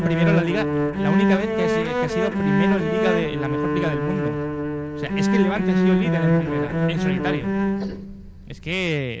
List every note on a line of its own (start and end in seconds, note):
0.00 0.46 E3
0.47 0.94 D3
0.94 1.40 G3
1.40 1.85 A3
1.85 2.08 B3
2.08 2.31 A3
2.33 2.79 G3
2.79 3.23 A3
3.23 5.07 D3
5.09 5.55 G3
5.58 6.03 F#3
6.03 6.46 E3
6.46 6.69 D3
6.71 6.94 E3
6.95 7.17 F#3
7.17 7.40 D3
7.42 7.88 G3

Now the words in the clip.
primero en la liga, la única vez que ha, si- que ha sido primero en liga de en la mejor liga del mundo. O sea, es que el Levante ha sido líder en primera, en solitario. Es que